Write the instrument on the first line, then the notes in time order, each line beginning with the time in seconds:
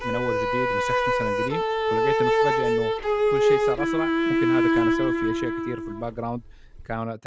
violin
0.00 B4
1.50 A4
3.02 G#4
3.77 E4